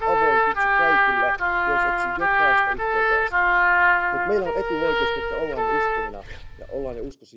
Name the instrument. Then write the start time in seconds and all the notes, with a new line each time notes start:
oboe
0.00 A4
0.55 G4
1.38 F4
2.19 G4
2.78 A4
3.30 F4
4.45 A#4
5.56 A4